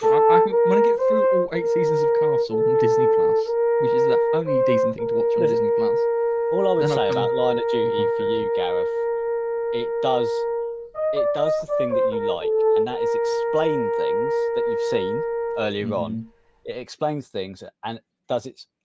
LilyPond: \new Staff \with { instrumentName = "horn" } { \time 4/4 \tempo 4 = 121 a'4 ais'4 c''4 ais'4~ | ais'4 a'2 ais'4~ | ais'4 c''4 ais'2~ | ais'1~ |
ais'1~ | ais'2 dis''8 d''8 dis''8 d''8 | c''8 ais'8 a'4 ais'2~ | ais'1 | }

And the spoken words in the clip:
But I, I'm going to get through all eight seasons of Castle on Disney Plus, which is the only decent thing to watch on There's- Disney Plus. All I would Then say about Line of Duty for you, Gareth, it does it does the thing that you like, and that is explain things that you've seen earlier Mm-hmm. on. It explains things and does its